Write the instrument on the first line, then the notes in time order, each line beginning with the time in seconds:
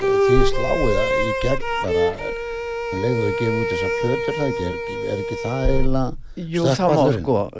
violin
0.00 G4
0.52 C5
1.60 A#4
1.87 A4
2.17 A#4